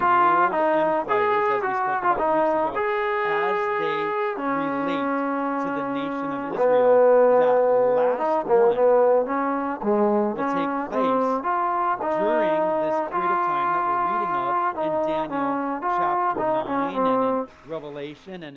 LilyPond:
\new Staff \with { instrumentName = "trombone" } { \time 4/4 \tempo 4 = 110 f'4 dis'4 gis'4 fis'8. f'16 | dis'4 gis'2. | cis'1 | b2. dis'8 ais8 |
b4 cis'4 gis4 cis'4 | c'4 f'4 dis'2 | f'2. dis'4 | cis'4 f'4 dis'8 cis'8 c'4 | }